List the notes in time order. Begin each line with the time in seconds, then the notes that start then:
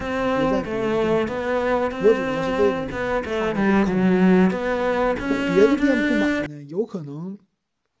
0.00 C4
0.65 A3
1.28 B3
1.91 C4
2.91 B3
3.25 A3
3.55 G3
3.86 F#3
4.50 B3
5.19 C#4
5.78 D4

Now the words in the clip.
啊，别在别的店铺买。我主要是为了呢，怕他被坑。别的店铺买呢，有可能